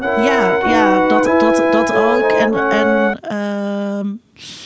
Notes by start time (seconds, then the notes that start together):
0.00 C#4 E4 A#4 F#5
0.61 D#4 F#4 B4
1.25 E4 G#5
1.89 A3 C#5
2.19 D#4 C5
2.50 C#4 C#5 F#5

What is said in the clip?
ja, ja dat, dat, dat ook. En, en ehm,